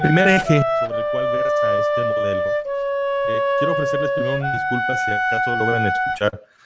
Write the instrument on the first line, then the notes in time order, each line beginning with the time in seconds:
clarinet
0.00 F#5
0.44 E5
0.89 D5
2.64 C#5
4.41 F#5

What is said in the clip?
primer eje sobre el cual versa este modelo, eh, quiero ofrecerles primero una disculpa si acaso logran escuchar